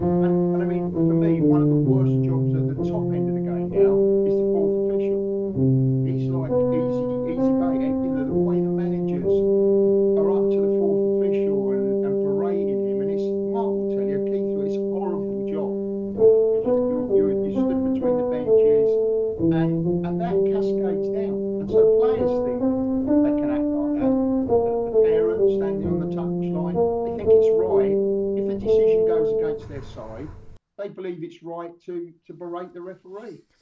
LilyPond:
\new Staff \with { instrumentName = "tuba" } { \time 4/4 \tempo 4 = 65 f4 e8 d8 c4 f4 | g2 c4 b4 | c'4 f4 g2~ | g1~ |
g4. a8 b8 g8 c'8 b8 | a4 e8 f8 g4. a8 | b8 c'8 d'4 c'8 ais8 a8 g8 | f4 ais8 a8 g4 a4 | }